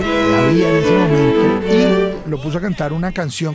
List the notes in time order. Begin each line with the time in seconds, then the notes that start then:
0.00 G#3 E4 B4 E5
0.54 A3 A4 C#5
0.82 D4 B4
1.08 C#4 E4 A4
1.34 G3 B3
1.61 F#3 A3 A4 D5
1.86 G4